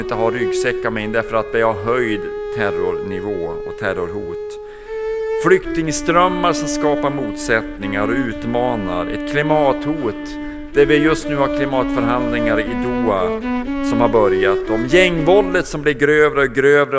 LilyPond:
\new Staff \with { instrumentName = "viola" } { \time 4/4 \tempo 4 = 123 fis'2 gis'2~ | gis'1~ | gis'2 a'4. e'8 | d'1 |
cis'4 d'2.~ | d'2 e'4 d'4 | cis'4 d'4 b4 a8 b8 | cis'4 fis'4 e'8 d'8 cis'4 | }